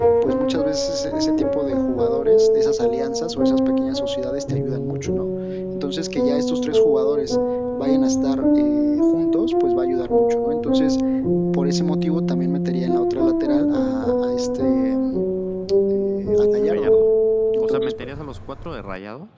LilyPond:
\new Staff \with { instrumentName = "tuba" } { \time 4/4 \tempo 4 = 107 ais8 c'8 cis'4 dis'8 cis'8 c'8 ais8 | a4 ais4 c'4 cis'4 | cis4 fis2 b4 | a4 b4 c'4 d'4 |
e'4 f'4 ais4 c'4 | f2. f'8 e'8 | d'8 c'8 b4 c'4 fis4 | g4 gis4 a2 | }